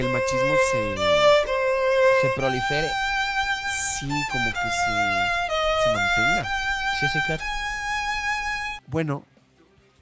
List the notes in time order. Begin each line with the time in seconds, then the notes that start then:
0.01 C5
0.96 D5
1.46 C5
2.39 G5
4.09 A5
4.29 G5
4.54 F5
5.48 D#5
5.95 F5
6.43 G5
7.39 G#5